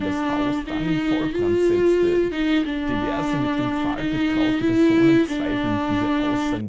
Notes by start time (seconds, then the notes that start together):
0.00 D4
0.67 D#4
1.32 F4
2.31 D#4
2.65 D4
3.97 D#4
4.61 E4
5.27 D4